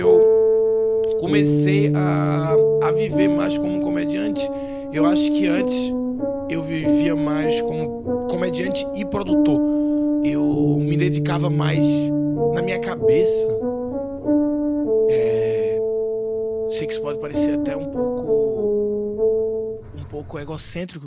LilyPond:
\new Staff \with { instrumentName = "tuba" } { \time 4/4 \tempo 4 = 97 a2 d2 | a4 d'2 cis'4 | d'4 b4 cis'4 d'4 | ais4 b4 cis'4 d'4~ |
d'4 d2 d'4 | ais4 a4 b8 cis'8 d'4 | a1 | d'8 cis'8 b8 a8 gis4 a4 | }